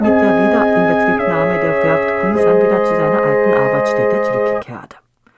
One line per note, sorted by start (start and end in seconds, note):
0.00 1.17 C4
0.00 4.62 G#4
0.00 1.15 D#5
0.00 1.18 G#5
1.17 2.32 C#4
1.17 2.33 C#5
1.17 2.34 E5
2.33 4.62 G#3
2.33 4.62 C5
2.33 4.62 D#5